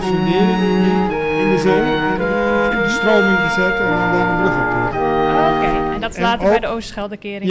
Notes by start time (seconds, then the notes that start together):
0.00 F#3 D#4 F#4 A#5
0.57 G#4
1.07 D#3 A#4 G#5
1.65 F#5
2.17 G#3 B4 F5
2.74 A#3 A#4
3.80 A#2 D4
4.38 G#4
4.91 D#3 A#3 G4 D#5